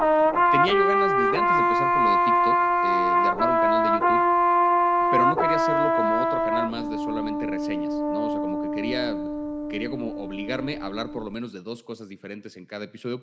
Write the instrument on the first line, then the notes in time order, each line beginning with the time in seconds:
trombone
0.00 D#4
0.34 F4
0.68 G4
1.35 F4
3.38 E4
4.01 F4
5.39 E4
6.70 D4